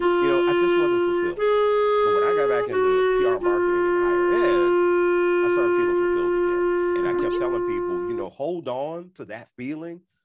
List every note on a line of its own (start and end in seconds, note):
0.00 1.34 F4
1.36 2.69 G#4
2.69 3.36 F#4
3.40 8.26 F4